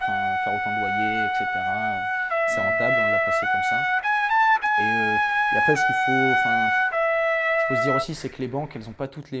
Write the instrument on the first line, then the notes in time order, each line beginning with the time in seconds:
trumpet
0.00 F#5
2.30 E5
3.42 F#5
4.02 G#5
4.30 A5
4.61 G#5
5.75 F#5
6.91 E5